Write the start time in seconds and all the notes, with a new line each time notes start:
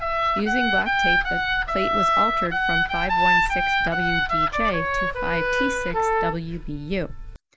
0.00 E5
0.45 F#5
0.85 G5
1.24 F#5
1.67 E5
2.50 F#5
2.88 G5
3.09 A5
3.49 G5
3.91 F#5
4.29 E5
4.52 D5
4.72 C#5
5.14 B4
5.94 A4